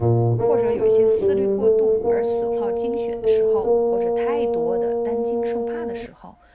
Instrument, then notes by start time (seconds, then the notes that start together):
tuba
0.00 A#2
0.38 A#3
0.79 A3
1.20 G3
1.60 A3
2.03 A#3
3.22 A3
3.63 A#3